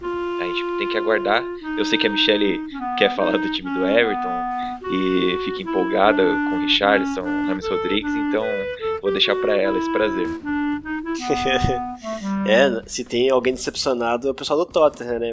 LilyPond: \new Staff \with { instrumentName = "clarinet" } { \time 4/4 \tempo 4 = 150 f'1 | dis'2~ dis'8. cis'16 b4 | dis'4 cis'4 b2 | fis'2 e'4 d'4~ |
d'4 cis'4 d'4 a'4 | d'4 b'4 a'8 g'8 fis'4 | e'2 d'4 dis'8 e'8 | b2 a8 g4. | }